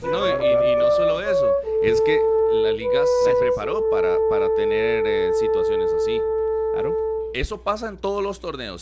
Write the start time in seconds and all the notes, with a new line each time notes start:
0.02 B4
0.19 C#5
0.40 D5
1.23 C#5
1.63 A4
2.80 B4
3.61 A4